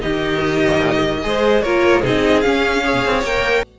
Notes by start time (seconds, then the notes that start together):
0.00 D#3 D#4 G4 D#5
1.22 G#3 G#4 C5
1.61 A#3 F4 A#4 C#5
2.02 C4 D#4 G#4 D#5
2.41 C#4 F5
2.83 G#4 C#5
3.05 C4
3.22 A#3 A#4 G5